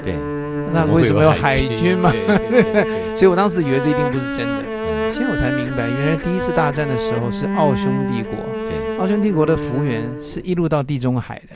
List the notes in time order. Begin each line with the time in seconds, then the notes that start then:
0.00 D3
1.02 A3
3.61 B3
4.14 C#4
4.64 A3
5.13 D4
5.68 C#4
6.21 B3
6.74 A3
7.22 G3
8.24 A3
9.27 D3